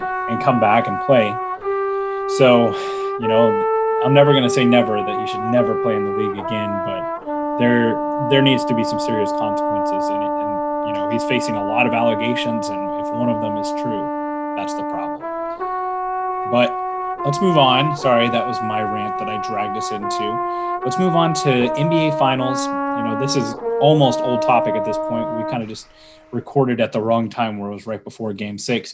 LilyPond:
\new Staff \with { instrumentName = "trombone" } { \time 4/4 \tempo 4 = 75 fis'2 g'2 | a'4. g'8 fis'4 g'4 | e'4 d'2.~ | d'1~ |
d'2. e'8 fis'8~ | fis'4. f'4 fis'4.~ | fis'4 f'4 fis'4 dis'4 | cis'4. ais8 dis'2 | }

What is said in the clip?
and come back and play. So, you know, I'm never going to say never that he should never play in the league again, but there there needs to be some serious consequences and and you know, he's facing a lot of allegations and if one of them is true, that's the problem. But let's move on. Sorry, that was my rant that I dragged us into. Let's move on to NBA Finals. You know, this is almost old topic at this point. We kind of just recorded at the wrong time where it was right before game six.